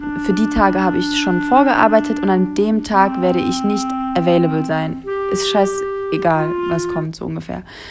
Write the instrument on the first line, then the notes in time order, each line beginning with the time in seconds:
clarinet
0.00 D4
2.90 C4
5.04 G4
6.35 F4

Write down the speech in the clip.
für die Tage habe ich schon vorgearbeitet und an dem Tag werde ich nicht available sein. Ist scheißegal, was kommt, so ungefähr.